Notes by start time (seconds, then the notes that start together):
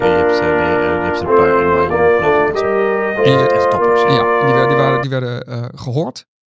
0.00 A#3 D4 F4 A#4
1.26 A3 C4 C5
1.89 A#3 D5
2.21 A3 D4
2.53 G3 G4 A#4 D#5
3.16 A3 F4 C5
3.76 A#3 A#4 D5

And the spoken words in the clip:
En je hebt, eh, nee, eh, je hebt er een paar NYU geloof ik. Dat soort echt, Die- echt toppers. Ja. ja. en die, werden- die, waren, die werden eh, gehoord